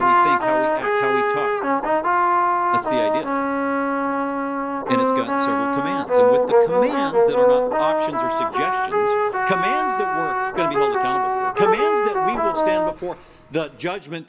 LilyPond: \new Staff \with { instrumentName = "trombone" } { \time 4/4 \tempo 4 = 148 f'4 dis'4 gis'2 | cis'8 dis'8 f'2 dis'4 | cis'1 | c'4 cis'2 b4 |
ais8 b8 cis'8 ais8 b4 dis'4 | e'4 fis'4 gis'4 fis'4~ | fis'2 e'8 gis'8 fis'4~ | fis'8 gis'16 a'16 gis'4 fis'8 e'8 dis'4 | }